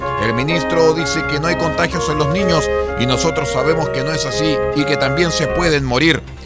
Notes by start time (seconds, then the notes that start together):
0.00 C#4 F4 G#4 C#5
0.47 C4 D#4 D#5
0.96 C#4 F5
1.41 C4 D#4 D#5
1.89 A#3 F4 A#4 C#5
2.17 C#5
2.37 G#3 G#4 D#5
2.63 C5
2.85 C#4 C#5 F5
3.10 C4
3.33 A#3 A#4
3.57 G#3
3.80 F#3 D#5
4.27 G#3 G#4 C5
4.75 C#3 C#5 F5
5.21 G#3 C5 D#5
5.47 F#4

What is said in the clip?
El ministro dice que no hay contagios en los niños y nosotros sabemos que no es así y que también se pueden morir.